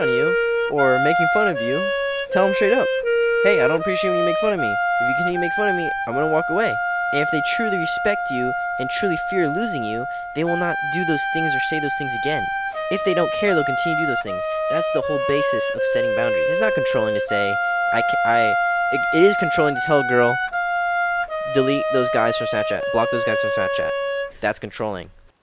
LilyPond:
\new Staff \with { instrumentName = "clarinet" } { \time 4/4 \tempo 4 = 79 ais'4 f''4 cis''4 c''4 | ais'4 dis''4 f''4 g''4 | f''1~ | f''4.~ f''16 g''2~ g''16~ |
g''8. dis''4 f''4 dis''4 cis''16~ | cis''8. c''2 f''4~ f''16~ | f''2 fis''4 f''4 | dis''2 cis''2 | }